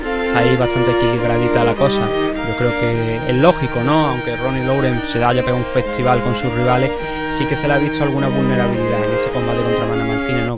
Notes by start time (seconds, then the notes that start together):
0.00 C4 F4 A4 F5
0.59 A#3 F4 A#4 D5
1.17 D4 F4 A#4
1.50 G#3
1.75 G3 D#4 G4 D#5
2.08 D#3
2.35 A#3 A#4 F5
2.64 D4
2.92 D#3 D#4 G5
4.65 D#4
4.95 D4
5.26 C4 C5
5.57 A#3
5.84 G#3 F5
6.40 A#3 D4 A#4
6.98 D#3 D#4 G5
8.17 G3 D#5
8.73 G#3 G#4 C5
9.05 A#3
9.31 C4 D#5
9.92 C#4 F5